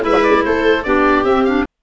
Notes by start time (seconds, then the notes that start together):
0.00 G#3 E4 B4 E5
0.23 D5
0.44 A3 A4 C5
0.83 B3 D4 G4 D5
1.24 C4 E5
1.44 D4 F5